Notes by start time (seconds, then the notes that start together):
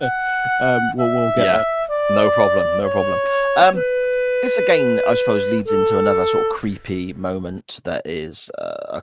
0.00 F#5
0.97 E5
1.88 D5
2.81 C#5
3.74 B4
5.65 A4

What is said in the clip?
um, we'll we'll get Yeah. there. No problem, no problem. Um, this again, I suppose, leads into another sort of creepy moment that is uh, a